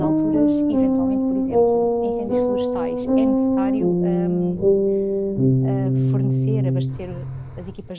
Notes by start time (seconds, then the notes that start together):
0.00 D#4
0.33 D4
0.72 C4
1.51 A#3
2.29 B3
3.07 C4
3.79 F3
4.60 G3
5.37 C3